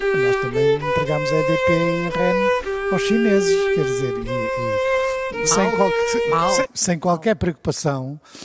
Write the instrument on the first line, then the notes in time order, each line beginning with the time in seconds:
violin
0.00 G4
0.53 A4
0.80 B4
1.05 C5
2.09 B4
2.64 G4
4.26 C5
5.32 A#4
6.40 C5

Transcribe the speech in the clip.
Nós também entregamos a EDP e a REN aos chineses, quer dizer, e, e sem, qualquer, sem, sem, qualquer preocupação